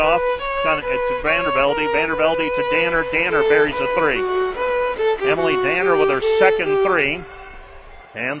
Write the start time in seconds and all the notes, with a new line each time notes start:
0.00 B4
0.39 C#5
0.81 B4
1.26 C#5
1.67 A#4
2.08 B4
3.28 A4
3.71 B4
4.14 F#4
4.55 B4
4.97 A4
5.20 G4
5.37 F#4
5.79 G4
6.21 A4
6.64 G4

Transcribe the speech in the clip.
off. It's Vandervelde. Vandervelde to Danner. Danner buries a three. Emily Danner with her second three. And